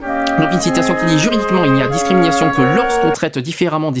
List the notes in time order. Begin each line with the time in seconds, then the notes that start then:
0.00 A#3 C#4 G4 D#5
0.61 C4 G#4
0.96 D#4
1.25 G#3 G#4 C5
1.89 C#5 F5
1.95 C#4
2.54 C4 A#4 F#5
2.87 A#3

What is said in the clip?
Donc une citation qui dit juridiquement il n'y a discrimination que lorsqu'on traite différemment des